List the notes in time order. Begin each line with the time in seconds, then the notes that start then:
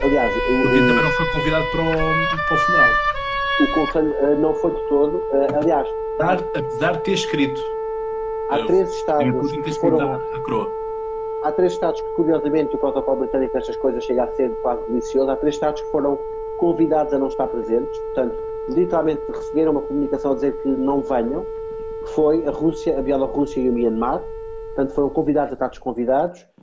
0.00 B4
1.97 C#5
2.36 D5
3.14 C#5
3.95 A4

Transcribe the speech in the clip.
Aliás, o, o dia também não foi convidado para o, para o funeral. O Conselho uh, não foi de todo. Uh, aliás, apesar, apesar de ter escrito Há três estados que foram... Há três estados que, curiosamente, o protocolo britânico destas coisas chega a ser quase delicioso. Há três estados que foram convidados a não estar presentes. Portanto, literalmente receberam uma comunicação a dizer que não venham. Que foi a Rússia, a Bielorrússia e o Myanmar. Portanto, foram convidados a estar desconvidados.